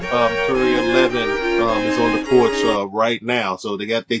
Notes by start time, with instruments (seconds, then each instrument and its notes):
0.00 cello A#3, viola A#4, violin C#5 G5
0.54 cello C4, viola D#4, violin C5 G#5
0.82 cello D4, viola F4
1.09 cello D#4, viola G4, violin A#4 G5
1.39 cello C#4, viola F4
1.66 cello C4, viola D#4, violin C5 G#5
2.22 cello C#4, viola C#4, violin G#4 A#5
2.51 viola D#4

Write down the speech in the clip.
Um, Curry Eleven um, is on the courts uh, right now, so they got they